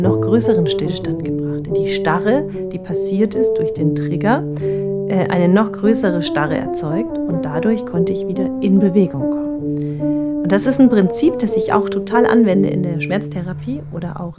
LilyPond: \new Staff \with { instrumentName = "tuba" } { \time 4/4 \tempo 4 = 144 a,4 a8 g8 fis8 e8 d4 | g2 fis4 g4 | a4 d2 g4~ | g2 c'8 d'8 e'8 c'8 |
f'8 e'8 d'8 c'8 b4 g4 | c'4 cis'4 d'4 d4 | d'4. cis'8 b8 ais8 b8 a8 | g4 a4 d2 | }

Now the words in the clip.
noch größeren Stillstand gebracht. In die Starre, die passiert ist durch den Trigger, äh, eine noch größere Starre erzeugt und dadurch konnte ich wieder in Bewegung kommen. Und das ist ein Prinzip, das ich auch total anwende in der Schmerztherapie oder auch